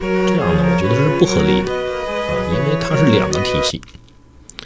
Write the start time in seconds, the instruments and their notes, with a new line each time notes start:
0.00 cello F#3, viola F#4, violin A#4 C#5
0.38 cello F3, violin G#4, viola G#4
0.62 violin A#4
0.82 cello C#3, viola F#4, violin B4
1.06 viola F4
1.23 cello F#3, viola F#4, violin A#4
1.64 cello B3, violin B4 D#5
1.86 cello A#3
2.05 cello G#3, viola G#4
2.28 cello F#3
2.49 cello E3, violin C#5
2.87 cello F#3, viola F#4, violin A#4
3.31 cello B3, violin B4 D#5
3.51 cello A#3